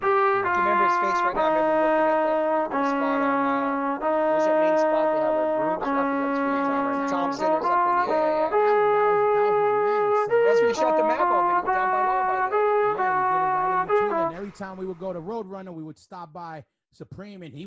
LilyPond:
\new Staff \with { instrumentName = "trombone" } { \time 4/4 \tempo 4 = 134 g'4 f'2 dis'4~ | dis'2 cis'2~ | cis'4 dis'2.~ | dis'4 cis'2.~ |
cis'8 dis'8 f'4 dis'4 gis'4~ | gis'2. ais'4 | dis'4 f'4 fis'2 | gis'4 fis'2 gis'8 e'8 | }